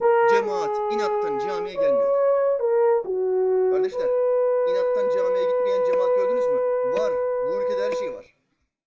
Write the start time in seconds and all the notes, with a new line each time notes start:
0.01 A#4
0.42 G#4
1.74 C#5
2.59 A#4
3.04 F#4
3.92 B4